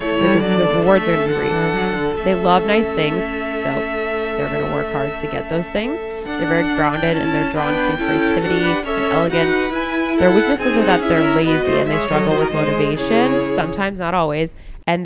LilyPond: <<
  \new Staff \with { instrumentName = "violin" } { \time 4/4 \tempo 4 = 139 cis''4 d''4 e''4 fis''4~ | fis''4 e''2.~ | e''1~ | e''2~ e''8 fis''4. |
g''8 a''4 g''2 fis''8~ | fis''8 e''4 fis''4 gis''4 fis''8~ | fis''8 gis''8 fis''8 e''4 dis''4 e''8 | dis''2 cis''2 | }
  \new Staff \with { instrumentName = "violin" } { \time 4/4 a'1~ | a'1~ | a'1~ | a'1~ |
a'4. b'4 a'4. | b'8 cis''4 b'2 a'8~ | a'8 gis'4. ais'8 b'8 c''8 cis''8~ | cis''8 c''16 ais'16 c''4 gis'2 | }
  \new Staff \with { instrumentName = "viola" } { \time 4/4 e'4 d'4. cis'8 d'4~ | d'4 cis'2.~ | cis'1~ | cis'2~ cis'8 d'4.~ |
d'8 e'4 d'4 e'4 fis'8 | g'8 a'4 fis'4 e'4.~ | e'8 dis'4 e'4 fis'4 gis'8 | a'8 fis'8 dis'8 gis'8 e'2 | }
  \new Staff \with { instrumentName = "cello" } { \time 4/4 a8 g8 fis8 d8 a4 d8 e8 | fis8 d8 a2.~ | a1~ | a2~ a8 d'4.~ |
d'8 cis'4 b4 cis'4 d'8~ | d'8 cis'4 dis'4 e'4.~ | e'8 c'4 cis'4 b8 a8 gis8 | fis8 dis8 gis4 cis2 | }
>>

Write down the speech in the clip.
the, the rewards are going to be reaped. They love nice things. So they're going to work hard to get those things. They're very grounded and they're drawn to creativity and elegance. Their weaknesses are that they're lazy and they struggle with motivation, sometimes, not always, and